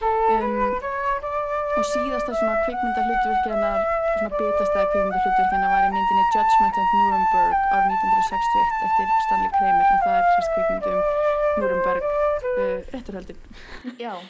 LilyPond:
\new Staff \with { instrumentName = "flute" } { \time 4/4 \tempo 4 = 150 a'4 b'4 cis''4 d''4~ | d''4.~ d''16 e''4 fis''4~ fis''16~ | fis''8. e''2 d''4~ d''16~ | d''8. fis''4 g''4 ais''4 a''16~ |
a''8. ais''4 a''4 g''4 a''16~ | a''8. ais''4 a''2 g''16~ | g''4 f''4 e''4 d''4~ | d''4 c''4 d''4 b'4 | }